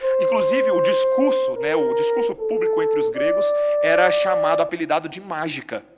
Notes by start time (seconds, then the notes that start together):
0.00 C5
1.55 A#4
2.38 A4
3.14 D5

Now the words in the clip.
Inclusive, o discurso, né, o discurso público entre os gregos, era chamado, apelidado de mágica.